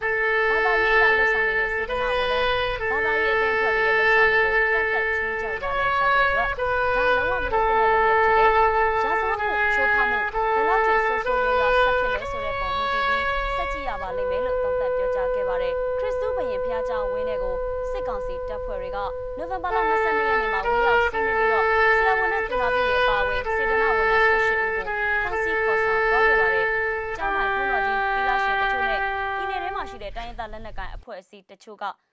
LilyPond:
\new Staff \with { instrumentName = "oboe" } { \time 4/4 \tempo 4 = 64 a'2 b'4 a'4~ | a'2 cis''4 b'4 | a'2 gis'4 a'4 | b'4 cis''2 b'4~ |
b'1~ | b'4 a'4 ais'8 a'4. | b'4 a'4. gis'8 a'4~ | a'4 g'2. | }